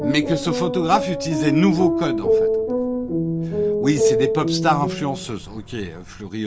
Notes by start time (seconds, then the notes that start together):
0.00 D4
0.25 C#4
0.45 B3
0.90 C#4
1.31 D#4
1.78 E4
2.24 A3
2.67 B3
3.08 E3
3.51 G#3
3.97 A3
4.41 E3
4.81 F#3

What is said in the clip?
mais que ce photographe utilise des nouveaux codes en fait. Oui, c'est des pop stars influenceuses. Ok, Fleury